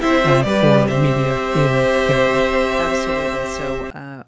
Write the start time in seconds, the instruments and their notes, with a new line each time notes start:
0.00 cello C4, viola E4, violin C5 E5
0.22 viola F4
0.42 cello G3, viola G4, violin B4 D5
0.87 cello C4, violin C5 E5